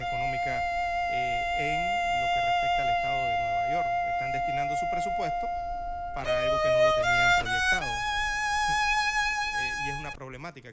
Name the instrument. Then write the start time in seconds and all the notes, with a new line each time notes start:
violin
0.00 F5
6.24 D#5
7.03 F5
7.45 F#5
7.81 G#5